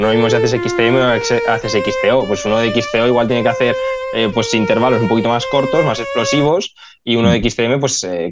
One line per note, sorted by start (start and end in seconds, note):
0.01 0.54 A4
0.54 1.07 F4
1.07 1.61 A#4
1.62 2.16 C5
2.20 3.28 D5
3.28 4.31 C5
4.31 5.39 A#4
5.39 5.93 C5
5.93 6.47 C#5